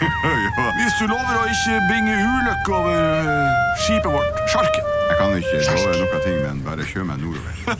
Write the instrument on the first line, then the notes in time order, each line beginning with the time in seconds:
clarinet
0.00 A#5
0.51 G#5
1.06 G5
2.69 D#5
3.24 F5
3.76 D#5
4.04 D5
4.31 D#5
4.82 D5
5.42 C5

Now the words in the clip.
ja. Hvis du lover å ikke bringe ulykke over eh, skipet vårt, sjarken. Jeg kan ikke love noen ting, men bare kjør meg nordover.